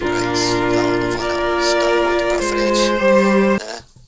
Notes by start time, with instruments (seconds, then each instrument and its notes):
0.00 cello A#2, viola D4, violin F4 A#4
1.18 cello A#3, viola F4, violin A#4 D5
2.39 cello G#3, violin C5
2.98 cello G3, viola G4